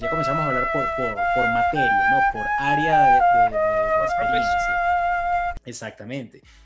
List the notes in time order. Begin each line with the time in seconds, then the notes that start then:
0.01 E5
1.15 F5
1.74 G5
2.34 G#5
2.91 G5
3.20 F5
3.51 D#5
4.08 F5